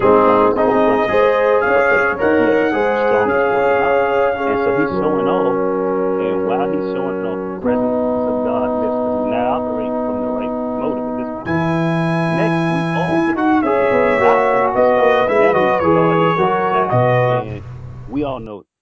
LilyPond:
<<
  \new Staff \with { instrumentName = "trumpet" } { \time 4/4 \tempo 4 = 110 gis'4 dis''2 f''4 | fis''2 f''2~ | f''4 fis''2.~ | fis''1~ |
fis''1~ | fis''4 gis''2.~ | gis''8 fis''8 e''2 dis''4 | e''8 dis''8 cis''2 dis''4 | }
  \new Staff \with { instrumentName = "horn" } { \time 4/4 dis'4 gis'4 c''4 cis''4~ | cis''4 c''4 cis''2 | gis'4 ais'2.~ | ais'2 b'2~ |
b'1~ | b'1~ | b'4 cis''2 b'4~ | b'2 ais'4 b'4 | }
  \new Staff \with { instrumentName = "trombone" } { \time 4/4 c'4 dis'4 gis'2 | ais'4 gis'2. | cis'1~ | cis'2 dis'2~ |
dis'1~ | dis'4 e'2.~ | e'8 fis'8 gis'4 fis'2 | e'8 fis'8 gis'4 fis'2 | }
  \new Staff \with { instrumentName = "tuba" } { \time 4/4 gis4 c'4 gis4 cis'4 | dis'4 gis4 cis'2~ | cis'4 fis2.~ | fis2 b2~ |
b1~ | b4 e2. | e'8 dis'8 cis'8 b8 ais4 b8 ais8 | gis8 fis8 e4 fis4 b,4 | }
>>